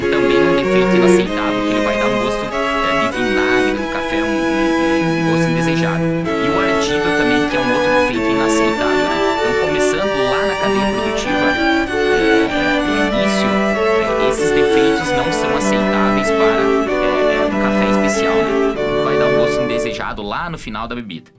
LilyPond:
<<
  \new Staff \with { instrumentName = "violin" } { \time 4/4 \tempo 4 = 96 cis''2 dis''2 | e''4 fis''4 gis''2~ | gis''2 e''4 fis''4 | gis''4 a''2. |
ais''2 g''4 fis''4 | g''8 fis''8 e''2 fis''4~ | fis''4 e''2 d''4 | e''2 d''2 | }
  \new Staff \with { instrumentName = "violin" } { \time 4/4 gis'4 ais'4 c''2 | cis''4 b'2.~ | b'2 a'2 | b'4 cis''4 d''2~ |
d''2. a'4 | d''2 cis''8 b'8 a'4 | b'2 a'8 g'8 fis'4 | b'4 a'8 g'8 fis'2 | }
  \new Staff \with { instrumentName = "viola" } { \time 4/4 f'4 fis'8 f'8 dis'4 gis'4~ | gis'4 fis'4 e'2~ | e'2. d'4~ | d'4 e'4 fis'8 g'8 a'8 fis'8 |
g'2 d'8 e'8 fis'8 e'8 | d'4 b'4 a'8 g'8 fis'8 e'8 | d'2 cis'4 d'4~ | d'4 cis'4 a2 | }
  \new Staff \with { instrumentName = "cello" } { \time 4/4 cis'4 fis4 gis2 | cis'4 dis'4 e'2 | e2 cis'4 d'4 | b4 a4 d'8 e'8 fis'8 d'8 |
g'4 g8 a8 b8 cis'8 d'8 cis'8 | b8 a8 g4 a4 d'8 cis'8 | b8 a8 g4 a4 b8 a8 | g4 a4 d2 | }
>>